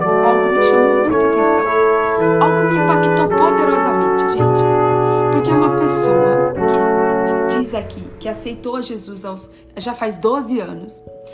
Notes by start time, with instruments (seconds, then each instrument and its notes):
0.00 tuba F#3, trombone A3, horn F#4, trumpet D5
0.52 tuba G#3, trombone B3
1.09 tuba A3, trombone C#4, horn E4, trumpet C#5
1.35 trombone D4
1.64 trombone E4, horn A4
2.17 tuba E3, trumpet B4
2.75 trombone D4, horn G#4
3.27 tuba F#3, trombone C#4, trumpet A4
3.82 horn F#4
4.35 tuba B2, trombone D4, trumpet G#4
5.45 tuba C#3, trombone C#4, horn F4
6.00 trombone B3
6.55 tuba F#3, trombone A3, horn C#4, trumpet F#4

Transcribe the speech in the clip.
algo me chamou muita atenção. Algo me impactou poderosamente, gente. Porque é uma pessoa que diz aqui que aceitou Jesus aos, já faz 12 anos.